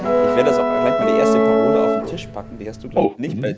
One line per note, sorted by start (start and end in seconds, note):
0.00 1.02 G#3
0.00 1.00 B3
0.00 1.02 B4
0.00 2.03 E5
1.02 2.02 A3
1.02 2.04 C#4
1.02 2.02 A4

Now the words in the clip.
Ich werde jetzt auch gleich mal die erste Parole auf den Tisch packen. Die hast du, glaube ich, oh, nicht bei mhm.